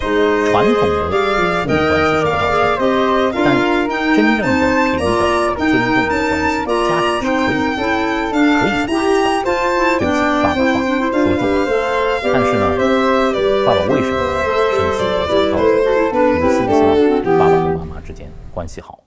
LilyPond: <<
  \new Staff \with { instrumentName = "violin" } { \time 4/4 \tempo 4 = 108 dis''2 f''4 g''4 | f''4 dis''4 f''4 g''4 | a''4 ais''4 g''4 a''4 | ais''4 g''2 f''4 |
ais''4 a''4 g''2 | f''2. e''4 | d''4 e''2 d''4 | c''4 b'4 a'4 g'4 | }
  \new Staff \with { instrumentName = "flute" } { \time 4/4 c''2 d''4 dis''4 | d''4 c''4 ais'2 | c''4 d''4 ais'2 | d''4 c''8 ais'8 a'2 |
g'4 c''4 d''4 c''4~ | c''8 b'8 c''4 d''4 c''4 | b'4 c''2~ c''8 b'8~ | b'8 a'4 g'4 fis'8 g'4 | }
  \new Staff \with { instrumentName = "clarinet" } { \time 4/4 dis'4 gis'2 ais'4~ | ais'8 gis'8 g'4 f'4 dis'4~ | dis'4 f'4 dis'2 | f'4 dis'4 e'4 d'4 |
g'4 f'8 e'8 d'4 e'8 d'16 e'16 | f'8 g'8 a'4 g'2~ | g'2 a'4. e'8~ | e'8 fis'16 e'16 d'8 e'8 a8 d'16 c'16 b4 | }
  \new Staff \with { instrumentName = "tuba" } { \time 4/4 gis2 g8 f8 dis4 | ais4 c'4 d'4 dis'4 | c'4 ais4 dis'4 cis'4 | ais4 c'4 cis'4 d'4 |
e'4 f'4 b4 c'4 | d'4 a4 b4 c'4 | g4 c'8 b8 a8 g8 fis8 g8 | a4 b8 c'8 d'4 e4 | }
>>